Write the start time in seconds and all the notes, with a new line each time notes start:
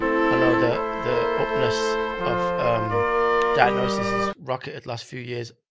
0.00 A3 C4 E4 A4
0.72 E4 A4 C5
1.09 A#3
1.44 A3
2.17 F3 F4
2.89 A#3 A#4 D5
3.58 G3 G4 D#5
3.96 D5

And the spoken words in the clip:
I know the the upness of um, diagnosis has rocketed last few years,